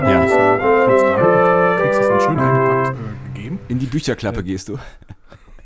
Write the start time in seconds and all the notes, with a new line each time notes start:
0.00 C4 E4 G4 E5
0.29 B3 D4
0.58 A3 C4 C5 F5
0.87 G3 E5
1.17 F3 A4 D5
1.76 G3 G4 B4
2.08 F4
2.34 C3 E4 G4 C5